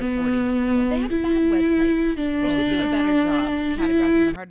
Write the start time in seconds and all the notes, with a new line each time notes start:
0.00 B3
1.10 E4
2.16 D4
3.78 E4